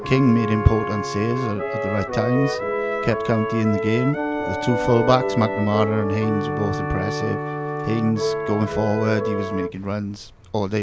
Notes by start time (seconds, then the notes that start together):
0.00 C#3 F4 G#4 C#5
1.54 C#4 G#4 C#5 E5
2.06 B3 F#4 B4 D#5
2.32 A3
2.59 G#3 E4 E5
3.10 A3 A4 C#5
3.63 E5
4.13 D4 F#5
4.40 C#4
4.65 B3 B4
4.91 A3
5.15 G3 E5
5.68 A3 C#4 A4
5.97 D5
6.20 D3 F#4
8.14 A3 E4 C#5
8.66 G#3 B4
9.17 A3 C#5
9.48 A4